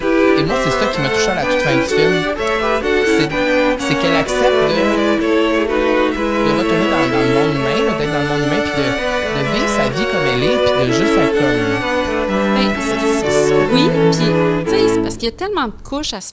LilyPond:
<<
  \new Staff \with { instrumentName = "violin" } { \time 4/4 \tempo 4 = 127 b'4 e''4 fis''4 g''4 | fis''4 e''4 fis''4 g''4 | fis''8 e''8 d''4 e''8 d''8 cis''4 | b'4 e''2.~ |
e''4 fis''2. | e''4 fis''4 d''4 e''4 | fis''2 e''2 | d''8 cis''8 b'8 a'8 b'4 a'4 | }
  \new Staff \with { instrumentName = "violin" } { \time 4/4 g'4 c''2 b'4 | a'8 d''8 cis''8 b'8 a'4 b'4 | cis''4 b'2 a'8. gis'16 | fis'4 b'4 cis''4 a'4 |
cis''4 d''2.~ | d''4 cis''4 b'4 a'4~ | a'4 b'2 a'4~ | a'2 gis'4 e'4 | }
  \new Staff \with { instrumentName = "viola" } { \time 4/4 e'4 g'4 a'4 d'8 e'8 | fis'8. g'16 a'8 g'8 fis'8 e'8 d'4 | cis'4 fis'4 e'2 | dis'4 e'2. |
a'2. b'4~ | b'4 fis'2 e'4 | d'2. cis'4 | fis'4 b8 cis'8 d'4 cis'4 | }
  \new Staff \with { instrumentName = "cello" } { \time 4/4 e'8 d'8 c'8 b8 a4 b8 cis'8 | d'4 a4 d'8 cis'8 b4 | ais4 b8 a8 gis4 a4~ | a4 gis4 a8 b8 cis'4 |
a4 d'4. cis'8 b8 a8 | gis4 ais4 b4 cis'4 | d'8 cis'8 b8 a8 g4 a4 | d4 e2 a,4 | }
>>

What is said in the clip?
Et moi, c'est ça qui m'a touché à la toute fin du film. C'est qu'elle accepte de de retourner dans, dans le monde humain, d'être dans le monde humain, puis de, de vivre sa vie comme elle est, puis de juste être comme... Ben, c'est- Oui, puis, tu sais, parce qu'il y a tellement de couches à ce